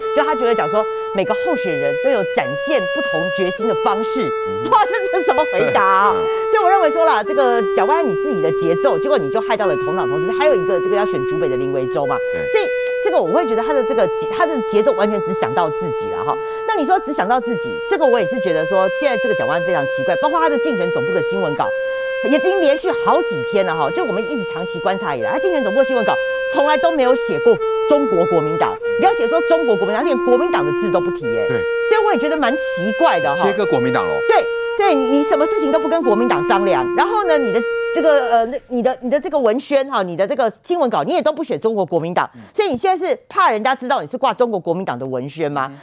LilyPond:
\new Staff \with { instrumentName = "clarinet" } { \time 4/4 \tempo 4 = 50 a'4 b'4 cis''4 a'4 | b'4 a'4 g'2 | fis'2 b'4 a'4~ | a'2~ a'8 ais'8 c''4~ |
c''4 ais'4 c''4 ais'4~ | ais'4 c''4. ais'8 a'4 | ais'4 f'4 ais'4 c''4 | ais'4 a'4 f'4 ais'4 | }